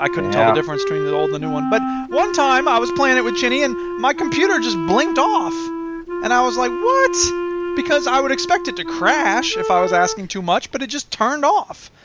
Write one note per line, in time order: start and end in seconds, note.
0.00 0.69 F4
0.70 1.38 G4
1.38 2.07 C4
2.08 4.13 F4
4.13 6.03 E4
6.06 8.82 F4
8.82 9.49 E4
9.49 10.18 A4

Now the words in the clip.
I couldn't tell the difference between the old and the new one. But one time I was playing it with Chinny, and my computer just blinked off, and I was like, "What?" Because I would expect it to crash if I was asking too much, but it just turned off.